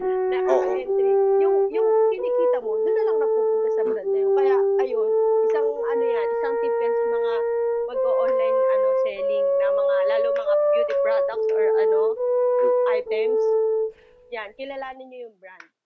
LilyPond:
\new Staff \with { instrumentName = "horn" } { \time 4/4 \tempo 4 = 138 fis'2 g'2 | a'4 b'4 a'2~ | a'4~ a'16 g'2 a'8.~ | a'4~ a'16 ais'2~ ais'8.~ |
ais'2~ ais'16 c''4.~ c''16~ | c''4 cis''2. | d''4 cis''4 a'2 | b'2 a'2 | }